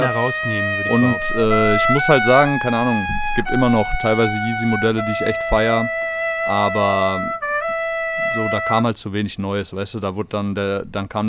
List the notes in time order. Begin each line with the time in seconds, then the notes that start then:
0.00 D#5
1.49 E5
1.97 F#5
2.45 G#5
3.45 F#5
4.96 E5
7.41 D5
7.61 E5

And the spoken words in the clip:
keiner rausnehmen, würde ich behaupten. Und äh, ich muss halt sagen, keine Ahnung, es gibt immer noch teilweise Yeezy-Modelle, die ich echt feier, aber so, da kam halt zu wenig Neues, weißt du, da wurde dann der, dann kam